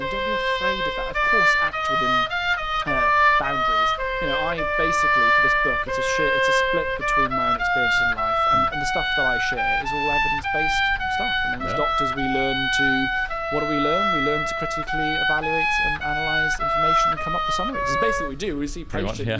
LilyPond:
\new Staff \with { instrumentName = "oboe" } { \time 4/4 \tempo 4 = 105 c''2 d''4 dis''4 | f''8 dis''8 d''4 dis''4 c''4 | d''2~ d''16 c''4.~ c''16~ | c''16 d''8 e''8 f''4 e''4 fis''8.~ |
fis''8. g''8 a''4 g''4 fis''8.~ | fis''16 e''4 fis''2 e''8.~ | e''2 fis''4 gis''4 | fis''4 e''4 dis''4 cis''4 | }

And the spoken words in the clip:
And don't be afraid of that. Of course, act within uh, boundaries. You know, I basically for this book, it's a share, it's a split between my own experiences in life and, and the stuff that I share is all evidence based stuff. I mean, as doctors, we learn to what do we learn? We learn to critically evaluate and analyze information and come up with summaries. It's basically what we do. We see Pretty much, patient, yeah.